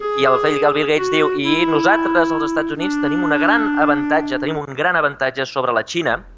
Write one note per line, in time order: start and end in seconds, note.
0.00 0.92 G#4
0.95 1.41 F#4
1.41 2.75 E4
2.75 4.60 D4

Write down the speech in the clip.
I el, el Bill Gates diu, i nosaltres als Estats Units tenim una gran avantatge, tenim un gran avantatge sobre la Xina,